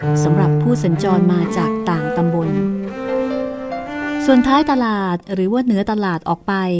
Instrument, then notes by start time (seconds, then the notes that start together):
double bass
0.01 D3
0.96 G3
1.46 A3
1.94 B3
2.44 G3
2.89 C4
3.86 D4